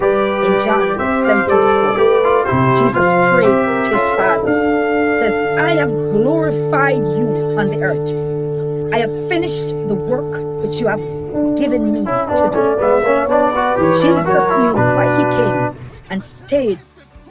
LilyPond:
<<
  \new Staff \with { instrumentName = "trumpet" } { \time 4/4 \tempo 4 = 122 d''2 e''8 f''8 d''4~ | d''4 c''4 f''4 e''4~ | e''4 f''2. | fis''1~ |
fis''1~ | fis''1~ | fis''2 e''4 d''4 | cis''8 d''16 e''16 cis''4 b'2 | }
  \new Staff \with { instrumentName = "horn" } { \time 4/4 b'2 c''2 | b'4 g'4 c''4. ais'8 | a'1~ | a'1~ |
a'1~ | a'1~ | a'4 d''4. cis''4 b'8~ | b'4 ais'4 fis'2 | }
  \new Staff \with { instrumentName = "trombone" } { \time 4/4 g'2. a'4 | g'8 f'8 e'4 f'4 g'4 | f'8 e'8 d'2.~ | d'1~ |
d'1~ | d'1~ | d'8 e'8 d'8 cis'8 b8 cis'8 d'8 fis'8 | g'8 cis'8 fis'8 e'8 d'2 | }
  \new Staff \with { instrumentName = "tuba" } { \time 4/4 g2 c'4 g4 | a4 c4 f4 c'4 | cis'4 d'2 d4~ | d1~ |
d1~ | d2. d'4~ | d'8 cis'8 b8 a8 gis8 ais8 b4 | e4 fis4 b,2 | }
>>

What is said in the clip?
In John 17 to 4, Jesus prayed to his Father, says, I have glorified you on the earth. I have finished the work which you have given me to do. Jesus knew why he came and stayed